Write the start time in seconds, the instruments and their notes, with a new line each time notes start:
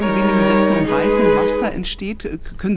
0.00 cello G3, viola D#4, violin A#4 C#5
0.85 cello G#3, violin G#4 B4